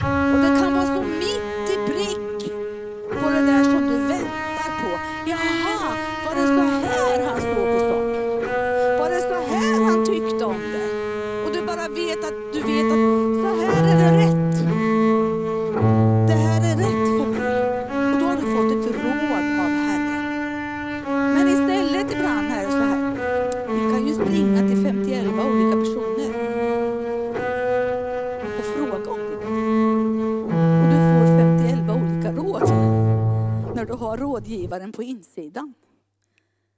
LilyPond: \new Staff \with { instrumentName = "double bass" } { \time 4/4 \tempo 4 = 57 cis'4 gis2 cis'4 | dis'4 e'8 dis'8 cis'8 b8 ais4 | b4 a4 gis2 | a4 e4 a4 a,4 |
a8 b8 cis'8 a8 d'2 | cis'4 d'8 cis'8 b8 a8 g4 | a4 ais4 b4 gis4 | a4 e2 a,4 | }